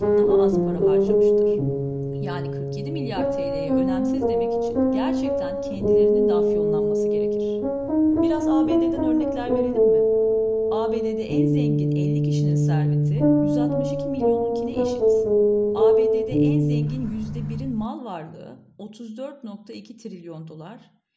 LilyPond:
\new Staff \with { instrumentName = "tuba" } { \time 4/4 \tempo 4 = 114 gis8 g8 f8 g8 gis4 cis4~ | cis2 cis'4 c'4 | ais4 c'4 cis'4 gis4~ | gis2~ gis8 cis'8 dis'8 e'8 |
dis'8 e'8 dis'8 cis'8 b8 a4.~ | a4. d2~ d8~ | d4 d'4 cis'4 ais4 | b8 a8 gis4 a4 d4 | }